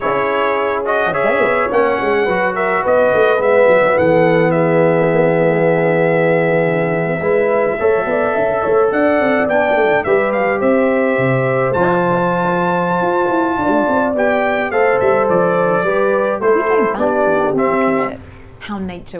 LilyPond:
<<
  \new Staff \with { instrumentName = "trumpet" } { \time 4/4 \tempo 4 = 106 cis''4. dis''8 e''4 fis''4~ | fis''8 e''8 dis''4 e''4 fis''4 | e''1~ | e''2.~ e''8. fis''16~ |
fis''8. g''4 e''8 f''8 e''4~ e''16~ | e''8. a''2.~ a''16~ | a''4 g''4 f''8 e''8 d''4~ | d''4 c''4 d''4 e''4 | }
  \new Staff \with { instrumentName = "horn" } { \time 4/4 gis'2 cis''2 | b'8 ais'8 b'2 a'4 | gis'1~ | gis'8. b'4 cis''8 d''8 e''8 cis''8 d''16~ |
d''4.~ d''16 b'4 c''4~ c''16~ | c''1 | d''2 c''2 | b'4 a'4 g'2 | }
  \new Staff \with { instrumentName = "trombone" } { \time 4/4 e'4. fis'8 gis'4 cis'4 | fis'2 b2~ | b1~ | b8. e'4 a'2~ a'16~ |
a'8. d'4 g'2~ g'16~ | g'8. f'2.~ f'16~ | f'4 g'4 a'2 | g'4 e'4 d'4 c'4 | }
  \new Staff \with { instrumentName = "tuba" } { \time 4/4 cis'2~ cis'8 b8 ais8 gis8 | fis4 b8 a8 gis8 fis8 e4~ | e1~ | e8. gis4 a8 b8 cis'8 a8 d'16~ |
d'16 c'8 b8 a8 g4 c'4 c16~ | c8. f2~ f16 f'8 e'8 | d'8 c'8 b4 a8 g8 f4 | g4 a4 b4 c'4 | }
>>